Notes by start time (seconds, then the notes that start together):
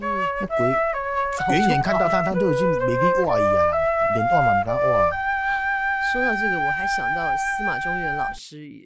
0.01 C#5
0.49 E5
0.93 C#5
1.37 F#5
1.85 E5
2.33 B4
2.79 C5
3.27 D5
3.72 E5
4.17 F5
4.66 D5
5.11 G5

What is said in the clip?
嗯，那鬼远远看到他，他就已经没去挖伊啊啦，连挖嘛不敢挖。说到这个，我还想到司马中原老师